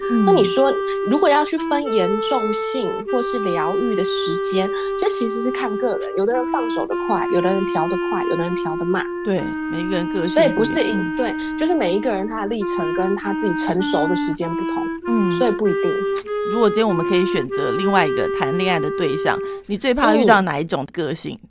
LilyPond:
\new Staff \with { instrumentName = "clarinet" } { \time 4/4 \tempo 4 = 98 g'2~ g'8 e'8 a'4~ | a'4 g'2.~ | g'2~ g'16 e'4 f'8.~ | f'2.~ f'16 dis'8.~ |
dis'1~ | dis'8 f'4 dis'4 d'4 e'8~ | e'8 f'4 g'4 gis'4 f'8~ | f'8 g'2.~ g'8 | }